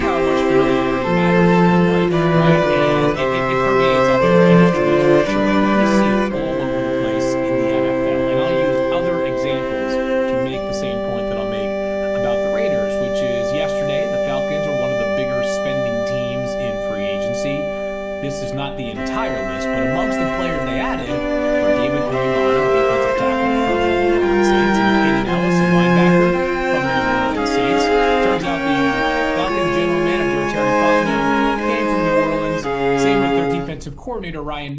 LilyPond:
<<
  \new Staff \with { instrumentName = "violin" } { \time 4/4 \tempo 4 = 57 c''2 d''4 e''4 | d''2 c''2~ | c''2 d''2~ | d''1~ |
d''2 e''2 | d''4 e''4 f''4 g''4 | gis''4 g''4 f''4 g''4 | gis''2. f''4 | }
  \new Staff \with { instrumentName = "violin" } { \time 4/4 g'4 a'4 b'4 c''4~ | c''4 b'4 g'2~ | g'1~ | g'1~ |
g'1~ | g'4 c''2 ais'4 | c''4. ais'8 gis'4 cis''4~ | cis''4 c''8 ais'8 c''4 gis'4 | }
  \new Staff \with { instrumentName = "viola" } { \time 4/4 e'4 f'2 g'4 | a'8 f'8 d'8 e'16 f'16 e'2~ | e'2 b2~ | b1~ |
b2 c'2 | d'4 g'4 c'8 f'4 e'8 | f'4. dis'4. cis'8 dis'8 | f'4 dis'8 cis'8 dis'4 cis'4 | }
  \new Staff \with { instrumentName = "cello" } { \time 4/4 c'4 f4 e8 d8 c4 | f8 d8 g4 c2~ | c4 c'4 g2~ | g1~ |
g2 c'2 | b4 c'8 ais8 a4 g4 | f4 c'4 cis'8 c'8 ais4 | gis2. cis4 | }
>>